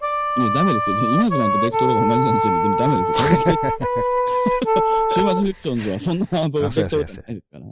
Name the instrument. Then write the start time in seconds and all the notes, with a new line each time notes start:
saxophone
0.00 D5
1.28 C#5
1.70 A4
3.79 B4
4.62 A4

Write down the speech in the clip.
いや、ダメですよ。イマズマンとベクトルが同じな時点で、でもダメですよ。週末フィクションズはそんなベクトルじゃないですから。